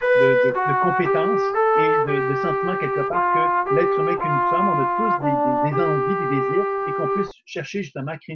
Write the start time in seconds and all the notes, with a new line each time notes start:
0.01 B4
0.54 F#4
1.05 G4
1.54 A4
2.07 G4
3.14 F4
3.66 G4
4.20 F4
5.21 D4
5.71 G4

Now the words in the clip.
de, de, de compétences et de, de sentiment quelque part que l'être humain que nous sommes, on a tous des envies, des désirs, et qu'on puisse chercher justement à créer